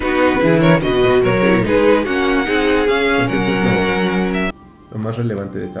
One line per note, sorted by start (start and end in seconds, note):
0.00 0.42 B3
0.00 0.39 D#4
0.00 0.42 F#4
0.00 0.60 B4
0.39 0.82 E3
0.39 0.80 E4
0.39 0.60 G#4
0.60 0.81 A#4
0.60 0.80 C#5
0.81 1.23 B2
0.81 1.42 F#4
0.81 1.21 B4
0.81 1.22 D#5
1.21 1.64 F#3
1.21 1.62 A#4
1.21 1.65 C#5
1.45 1.62 E4
1.62 2.06 G#3
1.62 2.04 D#4
1.62 2.04 G#4
1.62 2.05 B4
2.04 2.47 A#3
2.04 2.44 C#4
2.04 2.45 F#4
2.04 2.87 F#5
2.44 2.88 C4
2.44 2.86 D#4
2.44 3.26 G#4
2.87 3.29 C#4
2.87 4.51 C#4
2.87 3.28 F5
3.26 4.51 F#3
3.26 4.50 A#4
3.26 4.31 F#5
4.33 4.51 E5